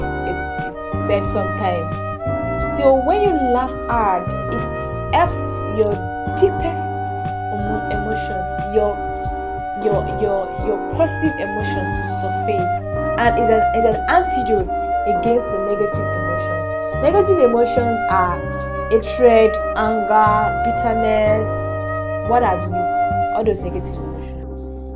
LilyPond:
\new Staff \with { instrumentName = "flute" } { \time 4/4 \tempo 4 = 82 fis''4 dis''2 e''4 | fis''4 dis''2. | fis''1~ | fis''2. gis''4~ |
gis''8 fis''8 f''8 dis''8 f''4 fis''4 | f''4 dis''2. | f''4 cis''4 dis''4 f''4~ | f''4 dis''2 f''4 | }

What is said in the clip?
it's, it's said sometimes. So when you laugh hard, it helps your deepest emotions, your your your your positive emotions to surface and is an is an antidote against the negative emotions. Negative emotions are hatred, anger, bitterness, what have you, all those negative emotions.